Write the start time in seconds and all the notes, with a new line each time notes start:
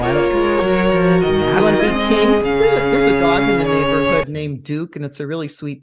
0.00 A#3 F4 A#4 C#5
0.31 G#3
0.61 F#3 F#4
0.92 F3
1.21 D#3 D#5
1.84 G#3 C4 G#4
2.41 C#3 C#4 F5
3.64 C#5